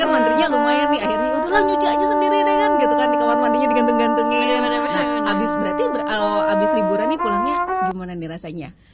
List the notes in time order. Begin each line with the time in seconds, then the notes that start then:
0.03 D#4
0.50 D4
1.01 D#4
1.49 D4
6.18 D#4
7.18 F4
7.67 F#4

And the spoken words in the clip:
kan laundrynya lumayan nih. Akhirnya ya udahlah nyuci aja sendiri deh kan gitu kan kamar mandinya digantung-gantungin. Nah, abis berarti ber, kalau abis liburan nih pulangnya gimana nih rasanya?